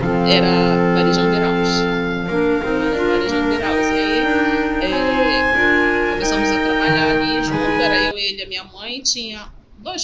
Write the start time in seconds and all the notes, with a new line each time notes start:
0.00 F3 C4 A4 F5
2.27 A#3 D4 A#4
2.62 C4 D#4
2.92 D4 F4
3.26 A#3 D4
3.60 D#4 G5
4.23 D4
4.87 C4 C5 G#5
5.54 D4 F4 A#4
6.18 D#4 G5
6.87 D#3
7.50 G#3 B4 G#5